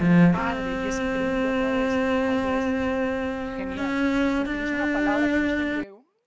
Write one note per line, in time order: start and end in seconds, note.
0.00 0.34 F3
0.35 3.77 C4
3.77 4.45 C#4
4.45 5.83 D4